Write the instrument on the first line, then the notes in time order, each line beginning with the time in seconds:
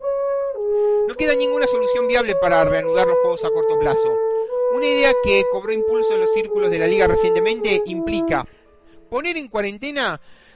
horn
0.00 C#5
0.55 G#4
1.15 B4
2.27 C#5
2.82 B4
3.37 A4
4.48 B4
5.64 A4
6.47 G#4
6.74 A4
7.58 G#4
7.86 E4